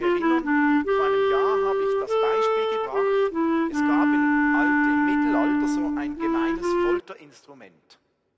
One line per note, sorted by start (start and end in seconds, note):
0.00 0.20 F4
0.20 0.40 E4
0.43 0.84 D4
0.84 2.07 G4
2.07 2.89 A4
2.92 3.31 G4
3.31 3.70 E4
3.70 6.16 D4
6.16 6.58 E4
6.59 7.00 F4